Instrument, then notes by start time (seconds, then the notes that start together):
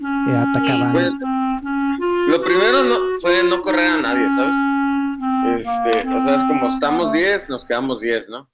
clarinet
0.00 C#4
1.19 C4
1.61 C#4
1.98 F4
2.39 F#4
3.21 F4
3.63 D#4
4.04 C#4
5.17 C4
5.64 A#3
6.02 C4
6.81 B3
6.99 A3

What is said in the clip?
eh, atacaban. Pues, lo primero no, fue no correr a nadie, ¿sabes? Este, o sea, es como estamos 10, nos quedamos 10, ¿no?